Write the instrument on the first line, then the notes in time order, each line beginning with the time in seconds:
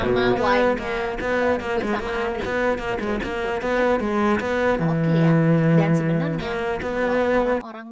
cello
0.01 B2
0.37 B3
0.78 A#3
1.20 B3
1.60 A#3
1.82 G#3
1.99 A#3
2.44 B3
2.78 A#3
2.99 G#3
3.23 A#3
3.61 B3
3.99 G#3
4.40 B3
4.79 E3
6.40 A#3
6.82 B3